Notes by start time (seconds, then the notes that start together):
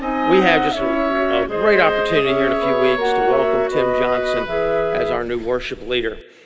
0.00 C4 D#4 D#5 G#5
0.39 F#5
0.72 C#4 E4 C#5 E5
1.10 F#4
1.47 G#3 G#4 C5 D#5
2.22 C#4 C#5 E5
2.59 B3
2.96 A#3 F#4 F#5
3.32 E5
3.69 B3 B4 D#5
4.46 E3 G#4 E5